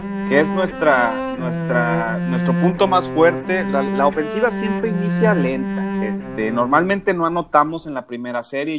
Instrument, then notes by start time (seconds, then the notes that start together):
cello
0.00 G3
0.71 C4
1.38 E3
2.06 F3
2.77 C3
3.43 G3
4.13 A3
4.48 G3
4.82 F3
5.51 G3
6.19 C3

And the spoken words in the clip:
que es nuestra, nuestra, nuestro punto más fuerte. La, ofensiva siempre inicia lenta. Este, normalmente no anotamos en la primera serie.